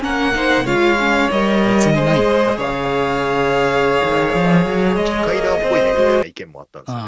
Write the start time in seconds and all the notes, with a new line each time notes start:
0.00 A#3 C#4 A#4 F#5
0.33 D#4 C5
0.64 G#3 F4 C#5 F5
0.99 C#4
1.30 G3 A#4 D#5
1.94 G#3 G#4 C5
2.57 C#3 C#5 F5
4.03 D#3
4.34 F3
4.66 F#3
4.95 G#3 D#5
5.27 A#3
5.62 C4 C5
5.94 G#3 F#4